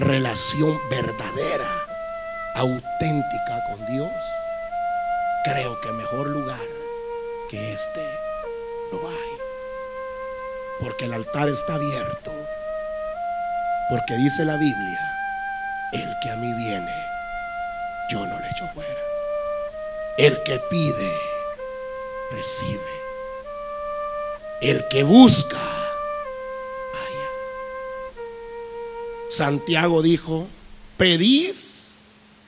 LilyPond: \new Staff \with { instrumentName = "flute" } { \time 4/4 \tempo 4 = 64 c''4. d''8 e''4 f''4 | e''4 f''4 d''4 ais'4 | dis''4 ais'4 c''2 | d''4 dis''4 f''4 g''4~ |
g''4 f''2. | d''4 dis''4 d''4 c''4~ | c''4 d''4 dis''4 d''4 | c''2 ais'2 | }